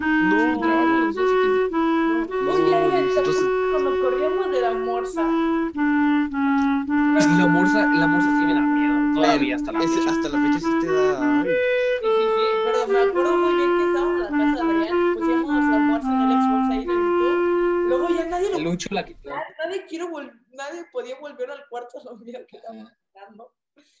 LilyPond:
\new Staff \with { instrumentName = "clarinet" } { \time 4/4 \tempo 4 = 105 dis'4 e'4 fis'4 e'4 | fis'1~ | fis'4 e'4 d'4 cis'4 | d'1~ |
d'4 e'4 d'8 e'8 fis'8 d'8 | b'4 a'4. g'8 f'4~ | f'4 d'8 e'8 f'8 e'8 d'4 | c'4. f'2~ f'8 | }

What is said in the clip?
no, Se me trabaron los dos y quise. No. No, Oye, Adrián, ¿te nosotros- acuerdas cuando corríamos de la morsa? La morsa, la morsa sí me da miedo. Todavía hasta la ese- fecha. hasta la fecha sí te da... Ay. Sí, sí, sí, pero me acuerdo muy bien que estábamos en la casa de Adrián, pusimos la morsa en el Xbox ahí en el YouTube, y luego ya nadie lo Lucho la quitó. nadie quiero vol- nadie podía volver al cuarto a lo mío que estábamos.